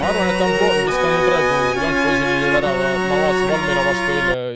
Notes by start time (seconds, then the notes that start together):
0.00 F#3 F#4 B4 A#5
0.45 A#4
0.86 B3 D#5 G#5
1.74 C#4 F4 C#5
2.62 F#3 F#4 A#5
3.50 F4